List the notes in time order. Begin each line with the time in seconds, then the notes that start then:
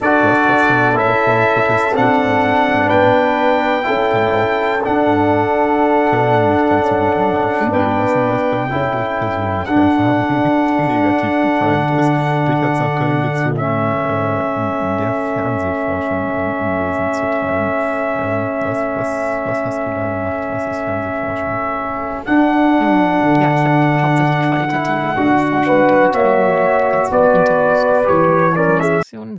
0.00 D4 F#4 A4 D5
0.95 C#4 E4 E5
1.93 C4 D4 F#5
2.87 B3 B4 G5
3.82 E4 A4
3.88 C#4
4.83 D4 F#5
6.79 C#4
7.71 B3 B4 G5
8.70 C#4 E4 A4
9.65 D4 F#5
11.61 D3
13.54 A3 C#4 E5
22.25 D4 F#5
23.21 D3
24.68 E4
25.16 D4 F#4
25.66 B4
26.12 A#3 C#5 E5
27.10 B3 B4 D5
28.03 E3 G4 C#5
28.55 C#4 A#4 D5
28.80 G#4 E5